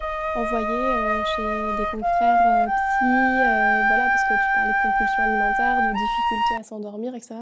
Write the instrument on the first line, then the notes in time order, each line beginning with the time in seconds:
flute
0.00 D#5
2.01 F5
2.66 G5
5.93 A#5